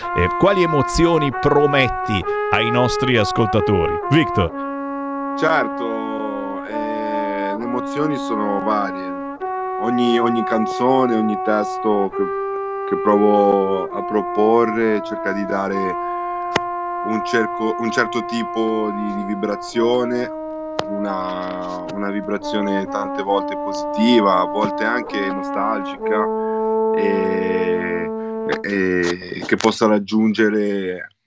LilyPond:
\new Staff \with { instrumentName = "trombone" } { \time 4/4 \tempo 4 = 67 f'4. fis'4 gis'4 fis'8 | gis'8 f'8 cis'2~ cis'8 d'8~ | d'8 cis'2 fis'4.~ | fis'4. g'2 f'8~ |
f'8 e'4 f'2~ f'8~ | f'2 dis'2~ | dis'4 d'8 cis'8 d'2 | cis'4 a2. | }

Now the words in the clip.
Eh, quali emozioni prometti ai nostri ascoltatori? Victor. Certo, eh, le emozioni sono varie. Ogni, ogni canzone, ogni testo che, che provo a proporre cerca di dare un, cerco- un certo tipo di, di vibrazione, una, una vibrazione tante volte positiva, a volte anche nostalgica, e, e- e che possa raggiungere